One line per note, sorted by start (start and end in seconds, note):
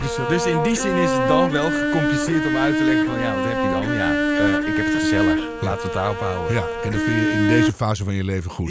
0.00 0.76 A#3
0.78 1.50 C4
1.50 2.27 D4
2.30 3.06 D#4
3.06 3.83 C4
3.85 4.62 D4
4.62 5.38 D#4
5.38 6.92 A#3
6.93 7.70 D#4